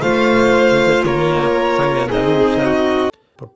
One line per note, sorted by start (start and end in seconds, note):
0.00 1.03 A3
0.00 2.07 F4
0.00 1.04 C5
0.00 1.04 F5
1.05 2.09 A#3
1.05 2.08 A#4
1.05 2.08 C#5
2.07 3.10 C4
2.07 3.10 D#4
2.07 2.60 G#4
2.07 3.10 D#5
2.64 3.10 F#4